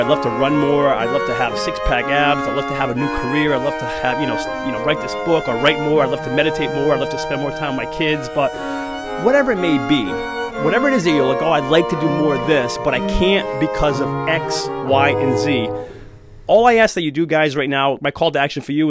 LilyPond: <<
  \new Staff \with { instrumentName = "violin" } { \time 4/4 \tempo 4 = 121 cis''2 fis''4 dis''4 | f''2 gis''4 g''4~ | g''2 f''2 | g''1~ |
g''16 fis''2. f''8.~ | f''16 fis''4 f''4 cis''4 d''8.~ | d''2 dis''4 c''4 | ais'2 gis'2 | }
  \new Staff \with { instrumentName = "saxophone" } { \time 4/4 gis'4 ais'8 c''8 cis''4 c''4 | cis''2 ais'2~ | ais'4 c''2 ais'4~ | ais'1~ |
ais'2~ ais'16 gis'4.~ gis'16~ | gis'16 ais'4 c''4 ais'4.~ ais'16~ | ais'2. gis'4~ | gis'4 g'4 dis'2 | }
  \new Staff \with { instrumentName = "trombone" } { \time 4/4 f'2 ais'4 gis'4~ | gis'2 f'4 dis'4~ | dis'2. d'4 | dis'1~ |
dis'2.~ dis'16 cis'8.~ | cis'4~ cis'16 c'4 f'4.~ f'16~ | f'2 dis'2 | f'4 dis'8 cis'8 b2 | }
  \new Staff \with { instrumentName = "double bass" } { \time 4/4 cis'8 c'8 ais4 fis4 gis4 | cis'2 d'4 dis'4~ | dis'8 d'8 c'8 ais8 gis4 ais4 | dis1~ |
dis16 dis'4 cis'4 c'4 cis'8.~ | cis'16 ais4 a4 ais4.~ ais16 | b16 f8. gis4 g4 gis4 | cis4 dis4 gis,2 | }
>>